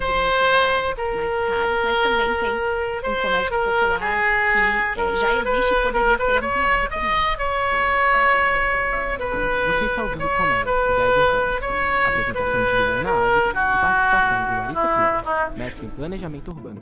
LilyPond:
\new Staff \with { instrumentName = "oboe" } { \time 4/4 \tempo 4 = 124 c''2 ais'2~ | ais'2~ ais'16 c''4 ais'8.~ | ais'16 gis'2 ais'4 b'8.~ | b'16 ais'8 b'8 cis''4 dis''4 cis''8.~ |
cis''2. b'4~ | b'4 cis''4 b'2 | cis''4. b'4. ais'4 | fis'2~ fis'8 e'4 dis'8 | }